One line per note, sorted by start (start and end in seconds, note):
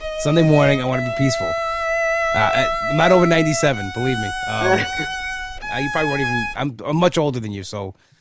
0.00 0.91 D#5
0.91 3.72 E5
3.72 5.60 F#5
5.61 6.55 G#5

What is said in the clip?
Sunday morning, I want to be peaceful. Uh, I- I'm not over '97. Believe me. Um, uh, you probably weren't even. I'm, I'm much older than you, so